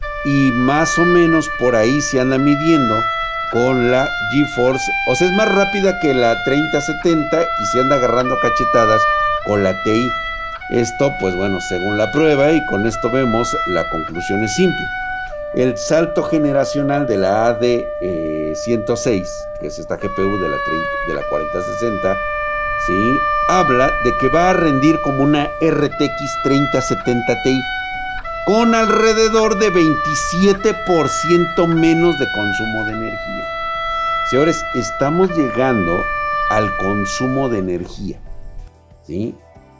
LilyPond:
\new Staff \with { instrumentName = "oboe" } { \time 4/4 \tempo 4 = 51 d''2 e''4 f''4 | g''4 f''4 e''4 d''4 | e''4 fis''2 e''4 | fis''4 d''2.~ |
d''4 cis''4 d''2~ | d''2 e''4 fis''4 | e''4 d''4 e''4 fis''4 | e''2 d''2 | }